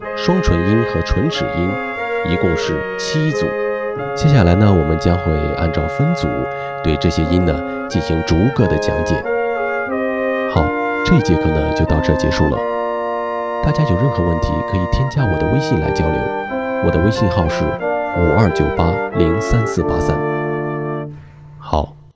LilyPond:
<<
  \new Staff \with { instrumentName = "trumpet" } { \time 4/4 \tempo 4 = 91 dis''2 f''2 | dis''2 f''2~ | f''1 | g''4 gis''4 f''4 dis''4 |
f''4 g''4 a''4 ais''4~ | ais''2. g''4~ | g''2 a''8 g''8 f''4 | g''8 f''8 e''4 d''2 | }
  \new Staff \with { instrumentName = "horn" } { \time 4/4 c''2 cis''2~ | cis''4 c''4 cis''2~ | cis''1~ | cis''4 c''4 cis''4 c''4 |
ais'2 c''4 d''4~ | d''2. ais'4~ | ais'4 c''2 d''8 c''8 | ais'4 e'8 f'16 g'16 f'2 | }
  \new Staff \with { instrumentName = "trombone" } { \time 4/4 gis'2. ais'4~ | ais'4 gis'2.~ | gis'1 | ais'4 dis'4 ais'8 gis'8 g'4 |
f'4 dis'2 f'4~ | f'2. dis'4 | d'4 e'4 f'8 e'8 d'4 | e'8 d'8 cis'4 a2 | }
  \new Staff \with { instrumentName = "tuba" } { \time 4/4 gis2 cis'8 c'8 ais8 gis8 | fis4 gis4 cis2~ | cis2. c'4 | ais4 gis4 ais4 c'4 |
d'4 dis'4 c'4 ais4~ | ais2. dis4 | g4 c'4 f4 ais8 a8 | g4 a4 d2 | }
>>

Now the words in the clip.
双唇音和唇齿音，一共是七组。接下来呢，我们将会按照分组对这些音呢进行逐个的讲解。好，这节课呢就到这结束了。大家有任何问题可以添加我的微信来交流。我的微信号是五二九八零三四八三。好，